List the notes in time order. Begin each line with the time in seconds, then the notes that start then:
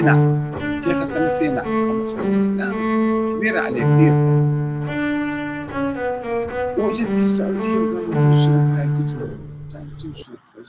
0.00 D3
0.59 D4
0.82 C#4
1.09 B3
1.64 A3
2.21 G3
2.71 A3
3.79 D3
4.87 D4
5.71 C#4
5.95 B3
6.22 A#3
6.50 B3
6.77 A3
7.05 G3
7.58 A3
8.13 D3